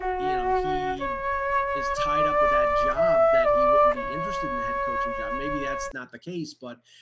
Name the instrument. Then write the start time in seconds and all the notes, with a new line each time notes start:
flute
0.00 F#4
0.99 C#5
1.96 D5
2.95 E5
3.44 D5
3.95 C#5